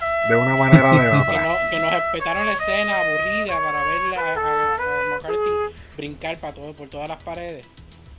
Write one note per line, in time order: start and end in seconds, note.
0.00 2.19 E5
2.19 2.59 C#5
2.59 3.46 D#5
3.48 4.14 C#5
4.16 4.36 B4
4.36 4.78 A4
4.78 5.22 B4
5.28 5.72 G#4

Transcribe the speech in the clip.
de una manera o de Que, otra. no, que nos respetaron la escena aburrida para ver a, a- a McCarthy brincar para todo, por todas las paredes.